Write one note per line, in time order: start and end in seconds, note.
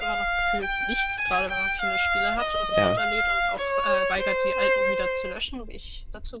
0.00 0.59 F5
0.62 1.17 G5
1.17 1.47 G#5
1.49 1.78 G5
1.78 2.38 F5
2.38 2.96 D#5
2.96 3.56 F5
3.58 4.17 C#5
4.18 5.37 C5